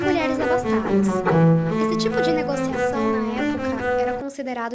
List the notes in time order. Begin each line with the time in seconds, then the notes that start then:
0.01 D4
0.18 C4
0.42 B3
0.64 A3
0.88 G3
1.06 F#3
1.30 E3
1.70 A3
2.10 B3
2.52 C4
2.74 B3
2.94 A3
3.38 D4
3.57 C4
3.79 B3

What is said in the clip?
mulheres abastadas. Esse tipo de negociação na época era considerado